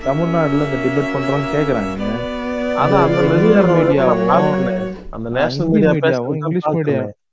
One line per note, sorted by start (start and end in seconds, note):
0.00 1.97 A#3
0.00 1.98 C#4
0.00 2.97 F#4
0.00 1.98 E5
1.97 3.94 B3
1.97 2.96 B3
1.97 3.95 D5
2.97 3.95 G#3
2.97 3.95 F4
3.95 4.94 F#3
3.95 4.93 A#3
3.95 4.94 F#4
3.95 4.95 C#5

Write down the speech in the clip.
தமிழ்நாடுல இந்த டிபேட் பண்றவங்க கேக்குறாங்க. மீடியாவும் அந்த நேஷனல் மீடியாவும் இங்கிலீஷ் மீடியா